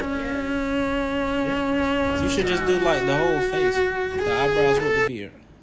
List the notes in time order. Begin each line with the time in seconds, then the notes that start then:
0.00 C#4
2.42 F#4
4.18 G#4
4.79 A4